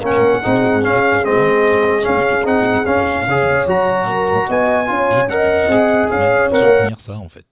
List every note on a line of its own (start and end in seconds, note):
0.00 0.41 A#3
0.00 0.42 C#4
0.00 0.41 A#4
0.00 0.84 F#5
0.41 0.85 C4
0.41 0.82 D#4
0.41 3.25 G#4
0.82 1.23 C#4
0.82 1.24 C#4
0.82 1.24 F5
1.24 2.05 G#3
1.24 2.01 C4
1.24 2.04 D#5
2.01 2.42 C#4
2.01 2.45 C#4
2.01 2.45 F5
2.44 2.85 C4
2.44 2.85 D#4
2.44 2.85 F#5
2.85 3.26 C#4
2.85 3.66 F5
3.26 3.66 C#3
3.26 3.67 G#4
3.26 4.07 C#5
3.66 4.47 F#3
3.66 4.86 F#4
3.66 4.50 A#5
4.07 4.47 A#4
4.47 4.89 B3
4.47 4.88 D#5
4.47 5.28 G#5
4.86 5.67 C#4
4.86 5.26 F4
4.86 5.30 C#5
5.28 5.70 A#4
5.28 6.11 D#5
5.28 6.09 F#5
5.67 6.08 C4
5.67 6.51 G#4
6.10 6.51 C#4
6.10 6.89 C#5
6.10 6.51 F5
6.51 6.61 C4
6.51 6.89 A#4
6.51 6.89 F#5
6.63 6.89 A#3